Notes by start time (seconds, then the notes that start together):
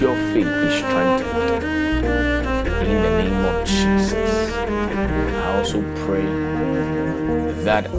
0.00 D#4
0.42 D4
0.81 C4
1.21 A#3
1.61 D#4
2.06 D4
2.44 C4
2.68 A#3
2.85 A3
3.26 A#3
3.68 G3
4.09 A3
4.48 A#3
4.67 G#3
4.93 G3
5.08 D#3
5.29 A#3
5.68 D#3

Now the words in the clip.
your faith be strengthened. In the name of Jesus. I also pray that